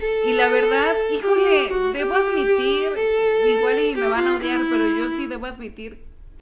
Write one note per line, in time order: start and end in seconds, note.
0.00 1.21 A4
1.21 1.70 G4
1.70 1.94 F#4
1.97 2.95 G4
2.95 3.94 A4
3.95 4.16 G4
4.16 4.40 F4
4.42 5.40 E4